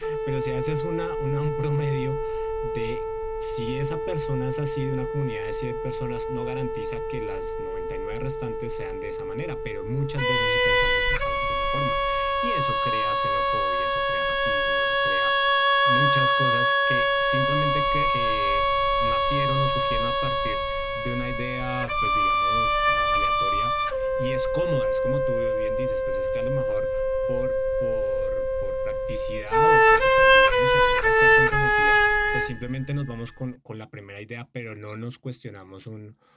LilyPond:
\new Staff \with { instrumentName = "oboe" } { \time 4/4 \tempo 4 = 59 a'1~ | a'1~ | a'2 b'4 cis''4~ | cis''1~ |
cis''1~ | cis''4. d''2 c''8~ | c''1~ | c''4 a'8 c''8 b'8 a'8 gis'4 | }